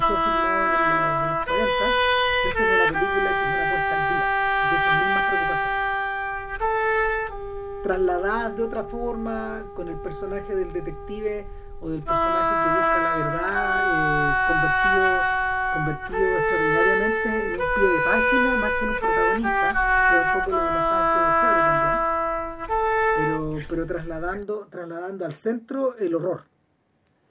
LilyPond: \new Staff \with { instrumentName = "oboe" } { \time 4/4 \tempo 4 = 82 e'2 b'4. a'8 | g'1~ | g'4 a'4 g'2~ | g'1~ |
g'8 e'2 fis'4.~ | fis'2 a'2 | b'2 a'8 g'8 fis'4 | e'2. a'4 | }